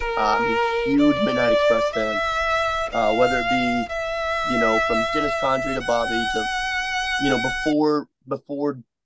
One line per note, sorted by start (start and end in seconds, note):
0.00 0.96 A#4
0.98 1.92 D5
1.92 2.89 E5
2.92 3.88 F5
3.88 5.79 E5
5.79 7.73 F#5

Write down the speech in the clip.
I'm a huge Midnight Express fan. Uh, whether it be, you know, from Dennis Condrey to Bobby to, you know, before before